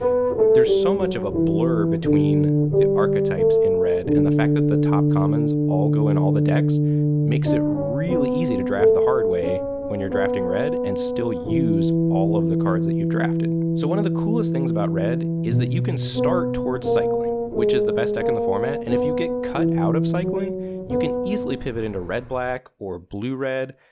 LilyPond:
\new Staff \with { instrumentName = "tuba" } { \time 4/4 \tempo 4 = 89 b8 a8 g8 fis8 e4 d4 | g4 a4 d2~ | d2. d'8 cis'8 | b4 a4 cis'4 b4~ |
b4 e2.~ | e2. b,4 | b4 ais4 gis4 ais4 | b4 e4 fis4 b4 | }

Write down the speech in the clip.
There's so much of a blur between the archetypes in red, and the fact that the top commons all go in all the decks makes it really easy to draft the hard way when you're drafting red and still use all of the cards that you've drafted. So, one of the coolest things about red is that you can start towards cycling which is the best deck in the format. And if you get cut out of cycling, you can easily pivot into red black or blue red.